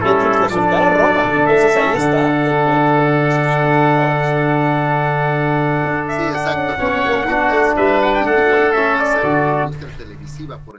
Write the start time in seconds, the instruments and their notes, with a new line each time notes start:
0.00 tuba G3, trombone C#4, oboe E4, trumpet A4
0.49 tuba F3, trombone D4, oboe A4, trumpet D5
0.99 tuba F#3
1.24 tuba D3
1.45 tuba A3, trumpet E5
1.73 trombone C#4
1.94 tuba D3, trombone D4, trumpet F#5
5.84 tuba D4
6.07 trumpet E5
6.34 trumpet F#5
6.53 tuba C#4
6.78 tuba B3, trombone C#4, oboe C#5
7.05 tuba A#3
7.26 tuba B3, trombone D4, oboe F#4
7.50 tuba A3
7.76 tuba G3, oboe B4, trumpet E5
8.01 trumpet F#5
8.14 trumpet G5
8.24 tuba A3, oboe A4, trumpet F#5
8.72 trombone C#4, trumpet E5
8.98 trumpet D5
9.22 tuba D3, trombone F#4